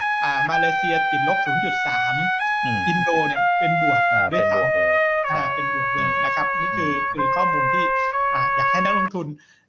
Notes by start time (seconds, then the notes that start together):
0.00 G#5
0.51 G5
1.45 F#5
2.39 G#5
3.35 F5
4.31 D#5
5.23 C#5
7.17 C5
8.12 C#5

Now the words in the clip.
อ่ามาเลเซียติดลบศูนย์จุดสามอืมอินโดเนี่ยเป็นบวกอ่าด้วเป็ยนซ้บวกเลยำอ่าใช่เป็นบวกเลยอืมนะครับ นี่คืออมคือข้อมูลที่อ่าอยากให้นักลงทุน